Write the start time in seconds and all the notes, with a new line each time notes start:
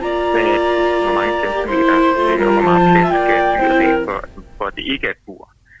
0.00 A#3 F4 D5 A#5
1.44 G4
1.66 E4 C5 C6
2.14 A3 F4
2.38 G3 A#4 A#5
2.61 F3 C5 A5
3.02 E5
3.08 A#3 D5 G5
3.57 C4 E4 C5
3.82 A#4